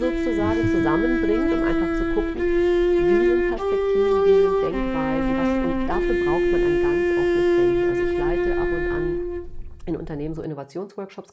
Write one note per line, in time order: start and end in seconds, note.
0.00 2.35 E4
2.37 3.55 F4
3.58 4.71 G4
4.71 5.89 C4
5.91 9.44 F4